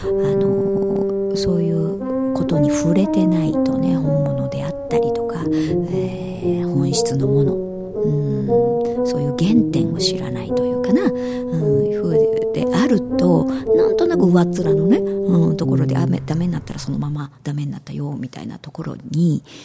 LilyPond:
\new Staff \with { instrumentName = "tuba" } { \time 4/4 \tempo 4 = 119 g1 | c'4 d'4 dis'4 c'4 | cis'4.~ cis'16 ais4 dis8 f8 fis16~ | fis8. f4 ais8 gis8 fis4 gis16~ |
gis8. ais4 b4 dis8 e8 fis16~ | fis8. b2~ b16 gis4 | a4 b4 c'4 a4 | f4 g2 c4 | }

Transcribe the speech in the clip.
あのそういうことに触れてないとね本物であったりとか、えー、本質のもの。うん。そういう原点を知らないというかな、うん、ふうであるとなんとなく上っ面のね、うん、ところであダメになったらそのままダメになったよみたいなところに